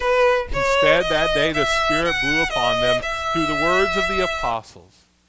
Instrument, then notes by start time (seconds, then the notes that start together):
violin
0.00 B4
0.53 C#5
1.00 D#5
1.54 E5
2.05 F#5
2.50 D#5
3.02 E5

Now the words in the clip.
Instead, that day the Spirit blew upon them through the words of the apostles,